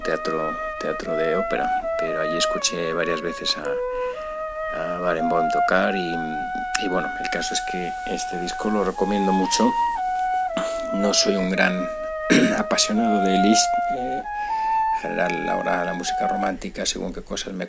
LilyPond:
\new Staff \with { instrumentName = "flute" } { \time 4/4 \tempo 4 = 116 dis''2 e''4 fis''8 e''8 | dis''4 cis''2 b'4 | dis''2 f''4 fis''4~ | fis''1~ |
fis''4~ fis''16 gis''4 ais''4 fis''8.~ | fis''16 e''2 dis''4.~ dis''16~ | dis''4 f''2 fis''8 gis''8 | a''4 gis''2 fis''4 | }